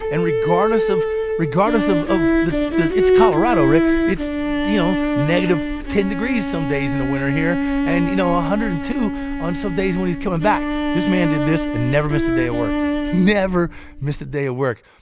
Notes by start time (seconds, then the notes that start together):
0.00 A4
1.65 D4
2.07 E4
2.50 D4
2.71 E4
2.90 F#4
3.33 E4
4.17 D4
5.85 C#4
10.39 D4
12.10 E4
12.50 D4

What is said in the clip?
And regardless of regardless of, of the, the it's colorado right? It's you know negative 10 degrees some days in the winter here and you know 102 on some days when he's coming back. This man did this and never missed a day of work. Never missed a day of work.